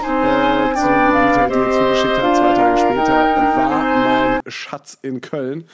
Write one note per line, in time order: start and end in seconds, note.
0.00 0.79 C4
0.00 0.73 D#4
0.00 0.75 C5
0.00 0.74 G#5
0.73 1.46 D4
0.73 1.48 D5
0.73 1.11 G5
0.80 1.48 B3
1.12 1.49 F5
1.47 2.21 C4
1.47 2.20 G4
1.47 2.57 C5
1.47 2.20 D#5
2.20 2.94 D4
2.20 2.93 F4
2.20 2.94 F5
2.57 3.67 A#4
2.95 3.68 D#4
2.95 3.32 D#4
2.95 3.68 G5
3.32 3.50 D4
3.51 4.40 D#4
3.68 4.40 C4
3.68 4.40 C5
3.68 4.40 G#5